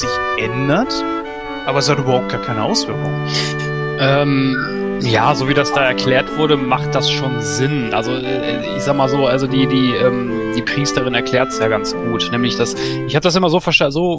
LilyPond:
<<
  \new Staff \with { instrumentName = "oboe" } { \time 4/4 \tempo 4 = 146 d''4 cis''4 e''4 fis''4~ | fis''4 e''4. d''4.~ | d''1~ | d''16 a'4 d''4 e''4.~ e''16~ |
e''16 fis''2.~ fis''8. | g''8 fis''8 e''2 d''4~ | d''4 c''4 d''4 e''4~ | e''4 d''2 c''4 | }
  \new Staff \with { instrumentName = "horn" } { \time 4/4 b'4 a'2. | b'2 a'4 fis'4~ | fis'2.~ fis'16 g'8.~ | g'16 e'4 a'4 b'4 a'8.~ |
a'1 | d''2 cis''4 a'4 | b'4 a'4 g'2 | a'2 g'2 | }
  \new Staff \with { instrumentName = "viola" } { \time 4/4 fis'2 e'4 d'4~ | d'2 cis'4 a4~ | a2.~ a16 b8.~ | b16 cis'4 d'2 cis'8.~ |
cis'16 d'2~ d'8. fis'8 e'8 | d'4 b'4 a'8 g'8 fis'4 | g'4 e'4 d'4 c'4~ | c'2 b4 e'4 | }
  \new Staff \with { instrumentName = "double bass" } { \time 4/4 b4 fis4 cis'4 d'8 cis'8 | b8 a8 g4 a4 d4~ | d2.~ d16 g8.~ | g4~ g16 fis4 g4 a8.~ |
a16 d2~ d8. d'8 cis'8 | b8 a8 g4 a4 d4 | g4 a4 b4 c'4 | a4 f4 g4 c4 | }
>>